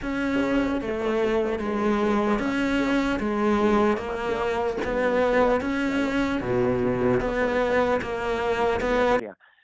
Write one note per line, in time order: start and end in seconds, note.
0.02 0.81 C#4
0.81 1.59 A3
1.59 2.39 G#3
2.39 3.19 C#4
3.19 3.97 G#3
3.97 4.77 A#3
4.84 5.60 B3
5.60 6.40 C#4
6.40 7.20 B2
7.20 8.00 B3
8.01 8.80 A#3
8.80 9.20 B3